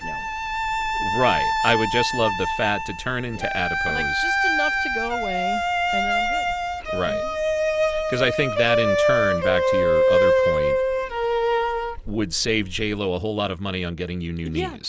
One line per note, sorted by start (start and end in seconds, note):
0.00 3.40 A5
3.40 5.10 G5
5.10 6.81 F5
6.85 8.56 D#5
8.56 9.41 D5
9.41 11.09 C5
11.09 11.95 A#4